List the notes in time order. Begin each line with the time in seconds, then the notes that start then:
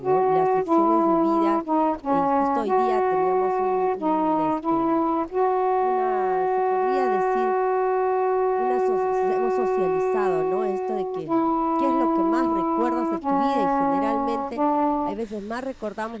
0.00 F#4
0.63 E4
1.63 D#4
2.00 C#4
2.64 F#4
3.97 D#4
4.60 E4
5.29 F#4
11.22 E4
13.19 C#4
14.52 D4